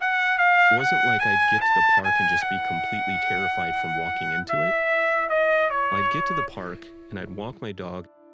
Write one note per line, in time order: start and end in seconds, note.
0.00 0.38 F#5
0.38 0.78 F5
0.79 1.19 F#5
1.19 1.60 G#5
1.61 2.01 A5
2.03 2.42 G#5
2.42 4.46 F#5
4.48 5.29 E5
5.29 5.70 D#5
5.70 6.51 C#5